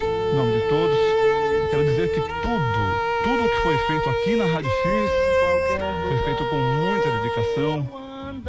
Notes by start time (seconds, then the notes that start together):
0.00 A4
2.28 A#4
4.63 C5
5.80 A#4